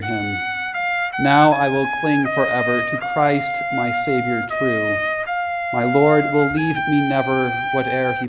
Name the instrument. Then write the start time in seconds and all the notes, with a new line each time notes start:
trumpet
0.01 F#5
0.73 F5
1.12 F#5
1.51 G#5
2.24 D#5
3.00 F5
4.49 D#5
5.26 F5
6.57 G#5
6.75 G5